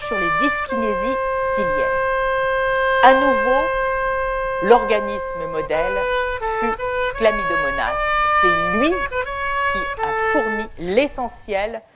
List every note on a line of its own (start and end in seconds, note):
0.00 0.68 D5
0.68 5.68 C5
5.71 6.40 B4
6.40 6.76 A4
6.78 7.14 B4
7.14 7.85 C#5
7.85 8.90 D5
8.90 9.08 C#5
9.10 9.25 B4
9.25 9.96 C#5
9.97 10.69 A4